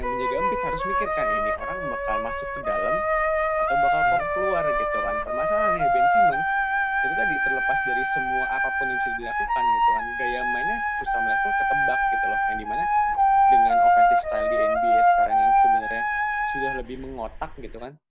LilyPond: \new Staff \with { instrumentName = "flute" } { \time 4/4 \tempo 4 = 114 b'4. cis''8 dis''4 cis''4~ | cis''4 dis''2 f''4 | d''2 dis''4 f''4 | g''1~ |
g''4. gis''8 ais''4 gis''4~ | gis''4 g''2. | gis''4 g''4 f''4 dis''4 | f''4 g''4 gis''2 | }